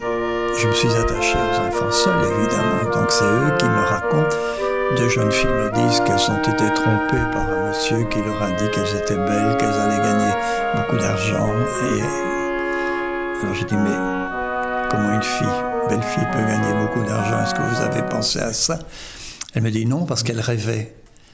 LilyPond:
<<
  \new Staff \with { instrumentName = "flute" } { \time 4/4 \tempo 4 = 105 d''4. dis''8 f''4 d''4 | dis''4 d''4 c''4 d''4~ | d''4 dis''4 f''4 g''4~ | g''2 dis''2 |
f''2. dis''4~ | dis''4 cis''2. | ais'4 dis''2.~ | dis''4 cis''2 dis''4 | }
  \new Staff \with { instrumentName = "oboe" } { \time 4/4 ais'2 c''4 ais'4 | c''4 f'2. | d''4 c''4 ais'2~ | ais'2 c''2 |
cis''1 | c''4 gis'2. | fis'1 | gis'2 fis'2 | }
  \new Staff \with { instrumentName = "clarinet" } { \time 4/4 f'1~ | f'4. ais'8 a'4 ais'4 | g'2 f'4 dis'4~ | dis'2. gis'4~ |
gis'2 ais'2 | gis'8 fis'8 f'2. | cis'4 b2.~ | b2 ais4 fis4 | }
  \new Staff \with { instrumentName = "bassoon" } { \time 4/4 ais,4 ais4 a4 ais4~ | ais8 a8 ais4 f4 ais4 | b4 c'4 d'4 dis'4~ | dis'4 dis4 gis2 |
cis'4. c'8 ais8 gis8 fis4 | gis4 cis2. | fis4 b,2 b8 ais8 | gis8 fis8 e4 fis4 b,4 | }
>>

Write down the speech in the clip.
je me suis attaché aux enfants seuls, évidemment. Donc, c'est eux qui me racontent deux jeunes filles me disent qu'elles ont été trompées par un monsieur qui leur a dit qu'elles étaient belles, qu'elles allaient gagner beaucoup d'argent. Et alors je dis, mais comment une fille, belle fille, peut gagner beaucoup d'argent? Est-ce que vous avez pensé à ça? Elle me dit non, parce qu'elle rêvait.